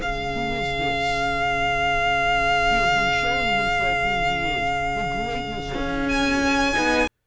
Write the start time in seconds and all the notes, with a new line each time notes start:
0.00 C#3 C#4 G#4 F5
5.74 C#4
6.08 G#5
6.73 B3 D#4